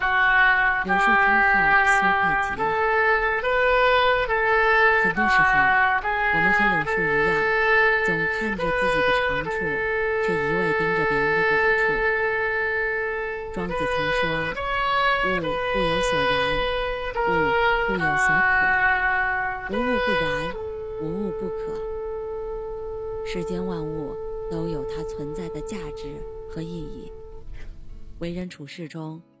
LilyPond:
\new Staff \with { instrumentName = "oboe" } { \time 4/4 \tempo 4 = 70 fis'4 g'2 a'4 | b'4 a'4 fis'4 gis'4 | a'2 b'4 a'4~ | a'1 |
b'4 cis''4 b'2 | ais'4 fis'2 b'4 | a'1~ | a'1 | }